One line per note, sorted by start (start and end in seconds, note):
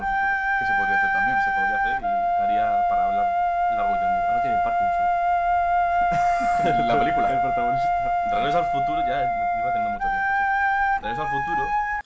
0.00 2.00 G5
2.01 9.99 F5
9.99 10.99 G5
11.02 12.01 G#5